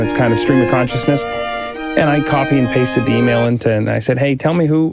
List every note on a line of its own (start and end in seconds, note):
0.00 0.44 D4
0.00 0.87 F4
0.00 0.44 A#4
0.00 0.87 G#5
0.44 0.88 C4
0.44 0.87 C5
0.88 1.74 A#3
0.88 2.62 A#4
0.88 1.75 D5
0.88 1.73 F5
1.73 2.61 D#4
1.73 3.46 D#5
1.73 2.60 G5
2.61 3.04 C4
2.61 3.46 C5
2.61 3.05 G#5
3.04 3.46 G#3
3.04 3.46 G5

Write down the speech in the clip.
it's kind of stream of consciousness. And I copy and pasted the email into, and I said, "Hey, tell me who